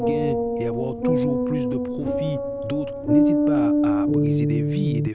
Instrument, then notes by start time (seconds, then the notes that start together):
tuba
0.00 A#3
1.02 B3
2.04 C#4
3.07 D4
4.07 D3